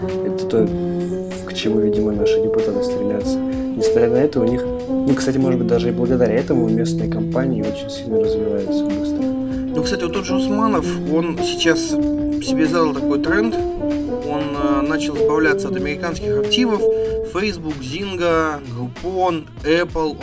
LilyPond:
\new Staff \with { instrumentName = "tuba" } { \time 4/4 \tempo 4 = 111 fis4 f4 fis4 gis4 | a4 b4 c'4 a4 | b4 c'4 f2 | e2 cis'4 a4 |
d'4 c'4 b4 c'4 | f4 f'8 e'8 d'4 c'4 | d'8 e'8 f'8 d'8 b8 cis'8 d'4 | a8 g8 fis4 gis4 a4 | }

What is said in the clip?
Это то, к чему, видимо, наши депутаты стремятся. Несмотря на это, у них, ну, кстати, может быть, даже и благодаря этому местные компании очень сильно развиваются быстро. Ну, кстати, вот тот же Усманов, он сейчас себе задал такой тренд. Он э, начал избавляться от американских активов. Facebook, Zynga, Groupon, Apple.